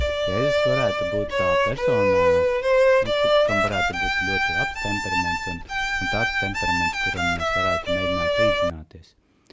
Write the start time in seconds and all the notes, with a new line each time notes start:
0.00 D5
1.29 C#5
1.76 B4
2.61 C5
3.06 D5
3.48 E5
3.72 F5
3.92 G5
4.75 A5
5.68 G5
6.54 A5
6.93 G5
7.16 F5
7.39 E5
7.86 D5